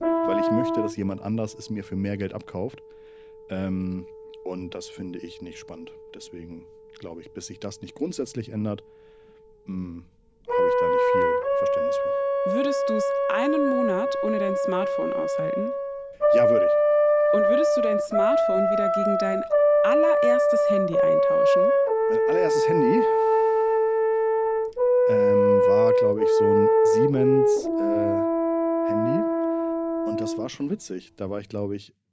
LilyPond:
\new Staff \with { instrumentName = "horn" } { \time 4/4 \tempo 4 = 63 e'4 a'2.~ | a'1~ | a'2. b'4 | cis''1~ |
cis''4 d''2 e''4~ | e''8 d''4. cis''4 a'4~ | a'2 b'4. a'8~ | a'8 gis'8 e'2. | }